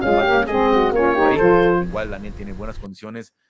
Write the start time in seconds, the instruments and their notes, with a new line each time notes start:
0.00 saxophone G#3, tuba C#4, flute F4, oboe F5
0.20 saxophone A#3, flute G4
0.46 tuba G#3, saxophone C4, flute G#4, oboe D#5
0.70 flute F#4
0.91 tuba A#3, saxophone C#4, flute F4, oboe C#5
1.14 saxophone D#4, flute G4
1.34 tuba F3, saxophone F4, flute A4, oboe C5